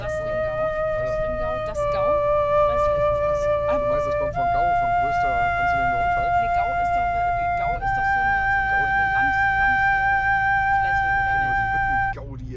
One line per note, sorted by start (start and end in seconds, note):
0.00 1.74 D#5
1.74 4.32 D5
4.32 7.79 F5
7.79 12.13 G5